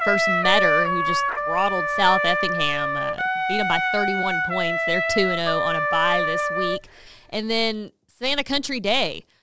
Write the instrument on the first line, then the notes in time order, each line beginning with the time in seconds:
trumpet
0.00 E5
0.43 D5
0.85 C#5
1.36 D5
3.17 F#5
4.49 E5
5.45 D5